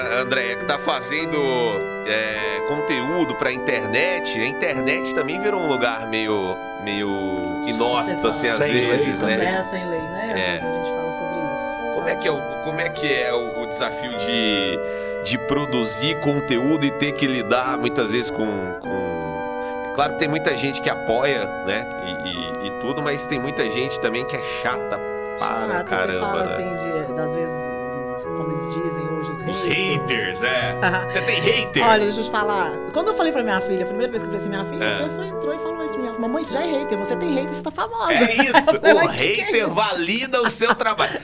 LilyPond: <<
  \new Staff \with { instrumentName = "trumpet" } { \time 4/4 \tempo 4 = 51 d''4 e''4 c''4 d''4 | e''8 f''8 g''4 fis''4. g''8 | a''4 g''2 fis''4 | f''8 e''2~ e''8 fis''4 |
g''4 fis''2 dis''4~ | dis''4 e''4 fis''8 e''8 dis''4 | cis''2 dis''4 b'4~ | b'2 cis''4 b'4 | }
  \new Staff \with { instrumentName = "horn" } { \time 4/4 b'2 a'4 g'4~ | g'4 a'2.~ | a'4 b'8 cis''8 d''2~ | d''2 cis''4 a'4 |
b'4 cis''2 b'4~ | b'2 cis''4 b'4~ | b'4 ais'4 b'4 fis'4 | e'8 fis'8 gis'4 a'4 gis'4 | }
  \new Staff \with { instrumentName = "trombone" } { \time 4/4 g'2 e'4 d'4 | c'8 d'8 e'4 d'2 | e'4 d'4. e'8 fis'8 d'8 | b'4 a'4. g'8 fis'8 e'8 |
d'4 cis'2 fis'4~ | fis'4 gis'4 fis'2 | gis'4 fis'2 d'8 cis'8 | b4 e'2 d'4 | }
  \new Staff \with { instrumentName = "tuba" } { \time 4/4 g8 fis8 e8 g8 a4 b4 | c'4 cis'4 d'2 | cis'4 b4 ais4 a4 | gis4 a2 d'8 cis'8 |
b4 ais2 b4 | a4 gis4 ais4 b4 | e4 fis4 b,4 b8 a8 | gis8 fis8 e4 a8 gis8 fis8 f8 | }
>>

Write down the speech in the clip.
Andréia, que tá fazendo é, conteúdo pra internet, a internet também virou um lugar meio, meio inóspito, assim, às sem vezes, lei, né? É, sem lei, né? Às é. vezes a gente fala sobre isso. Como então, é que é, o, como é, que é o, o, desafio de, de produzir conteúdo e ter que lidar, muitas vezes, com... com Claro que tem muita gente que apoia, né? E, e, e tudo, mas tem muita gente também que é chata para Chata, caramba. Você fala né? assim, de, das vezes, como eles dizem hoje, os haters. Os haters, é. você tem hater? Olha, deixa eu te falar. Quando eu falei pra minha filha, a primeira vez que eu falei assim, minha filha, é. a pessoa entrou e falou isso pra mim. Mamãe, já é hater, você tem hater, você tá famosa. É isso, o hater é valida o seu trabalho.